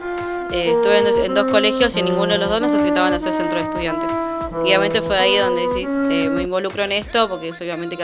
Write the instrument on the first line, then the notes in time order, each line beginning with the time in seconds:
bassoon
0.00 F4
0.65 A#3
1.26 C4
1.92 F3
2.59 D4
3.20 D#4
3.86 E4
4.50 E3
5.16 B3
5.80 C#4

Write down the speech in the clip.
Eh, estuve en dos, colegios y en ninguno de los dos necesitaban hacer centro de estudiantes. Y obviamente fue ahí donde decís, eh, me involucro en esto porque es obviamente que